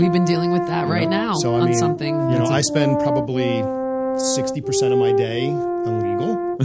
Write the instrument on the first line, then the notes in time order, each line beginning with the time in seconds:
horn
0.00 F4
0.97 E4
1.33 F4
1.96 E4
2.63 D4
3.28 C4
4.62 G4
5.28 F4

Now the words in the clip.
we've been dealing with that right now so I on mean, something. You know, That's a- I spend probably sixty percent of my day on legal,